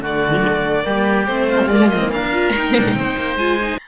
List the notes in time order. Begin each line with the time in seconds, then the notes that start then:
0.00 D3 A3 F#4 D5
0.83 G3 A#3 G4
1.26 A3 C4 C5
1.48 F4
1.67 A#3 D5
1.89 C4 D#5
2.11 D4 A#4 F5
2.32 F4
2.54 D#4 G5
2.76 D4
2.93 C4 C5
3.16 A#3
3.35 G#3 F4 G#5
3.60 D#4